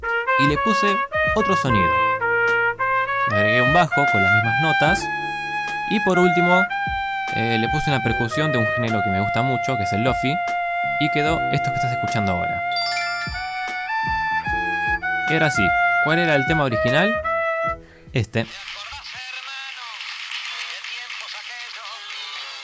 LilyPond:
\new Staff \with { instrumentName = "trumpet" } { \time 4/4 \tempo 4 = 108 ais'8 c''8 cis''4 dis''8 cis''8 c''4 | ais'4 c''8 cis''8 dis''4 f''4 | g''4 gis''2 f''4 | g''2. dis''4 |
f''1~ | f''1 | fis''4 a''4 gis''4 fis''4 | f''4 fis''4 dis''4 e''4 | }